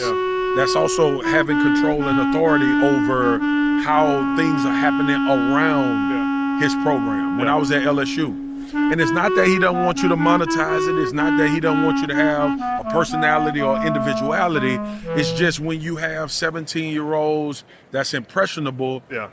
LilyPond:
\new Staff \with { instrumentName = "clarinet" } { \time 4/4 \tempo 4 = 124 fis'2~ fis'8 e'8 d'4 | cis'4 d'4. cis'8 d'4 | cis'1~ | cis'1~ |
cis'2 d'8 e'8 fis'4 | b8 cis'8 d'8 e'8 fis'4 d'4 | cis'4 d'8 cis'8 b8 a8 b4 | a2 gis4 e4 | }